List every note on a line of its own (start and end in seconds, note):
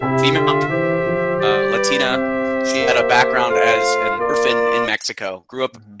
0.00 0.34 C3
0.00 0.36 E4
0.00 0.68 G4
0.00 1.38 E5
0.34 0.68 D3
0.34 0.69 F4
0.68 1.03 E3
0.68 3.48 G4
0.68 1.74 C5
1.06 1.39 F3
1.38 2.09 G3
1.38 2.08 D5
1.74 2.08 B4
2.09 2.78 C4
2.09 4.19 C5
2.09 3.49 E5
2.79 3.48 A#3
3.48 4.17 A3
3.48 4.88 F4
3.48 4.19 F5
4.17 4.87 A#3
4.17 4.88 A#4
4.17 4.88 D5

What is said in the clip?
female, uh, Latina. She had a background as an orphan in Mexico, grew up Mhm.